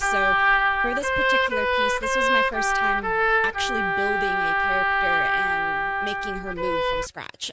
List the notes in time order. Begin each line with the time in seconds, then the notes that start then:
0.00 G4
1.02 C5
1.50 B4
2.01 C5
2.53 G4
3.02 A4
3.54 G4
6.56 B4